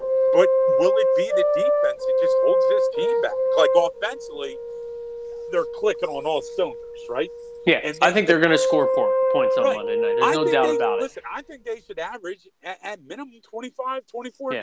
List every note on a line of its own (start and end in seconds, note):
0.00 1.29 C5
1.29 1.94 D5
1.98 2.94 C5
2.94 3.26 A#4
3.29 3.93 C5
3.93 8.48 A#4
8.48 9.79 C5
9.79 11.10 A#4